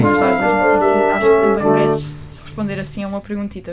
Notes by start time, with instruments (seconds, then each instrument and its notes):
0.00 tuba D4, trombone F4, horn A4, trumpet F5
0.20 tuba C4, trombone E4
0.40 tuba A#3, trombone D4, horn D5
0.59 tuba A3, horn C5
0.79 tuba G3, horn A#4, trumpet E5
1.19 tuba A3, trombone C#4, horn A4
1.39 horn G4
1.59 tuba D3, trombone A3, horn F#4, trumpet D5